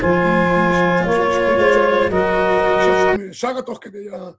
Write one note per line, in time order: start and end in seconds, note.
0.00 1.06 F3
0.00 2.11 F4
0.00 1.05 C5
0.00 1.04 G#5
1.04 1.57 A#3
1.04 2.09 C#5
1.04 1.57 C#5
1.57 2.10 G#3
1.57 2.09 C5
2.09 3.15 F#3
2.09 3.16 F#4
2.09 3.14 A#4
2.09 3.15 D#5